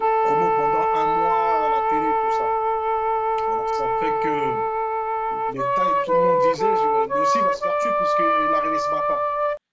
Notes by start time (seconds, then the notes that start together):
0.00 A4
5.55 C#5
6.05 B4
6.57 A4
7.07 C#5
7.60 D5